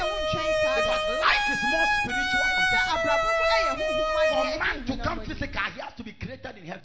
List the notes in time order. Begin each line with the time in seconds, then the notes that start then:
0.00 D#5
1.27 G#5
2.08 F#5
2.93 E5
3.76 D#5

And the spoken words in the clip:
Because life is more spiritual than physical. For man to come physical, he has to be created in heaven.